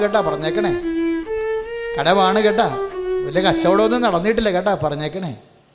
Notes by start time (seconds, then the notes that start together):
0.00 G4
0.43 F4
0.82 E4
1.26 A4
1.65 A#4
2.09 A4
2.70 G4
2.91 F#4
3.32 E4